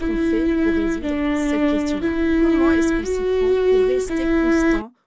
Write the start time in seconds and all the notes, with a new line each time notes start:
0.00 E4
1.02 D4
2.02 E4
3.03 F#4
4.09 E4